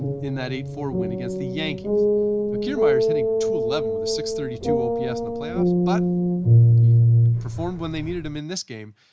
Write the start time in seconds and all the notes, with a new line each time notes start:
0.00 C#3
0.91 F#3
1.84 G#3
2.75 A3
4.64 A#3
5.54 F3
6.44 A#2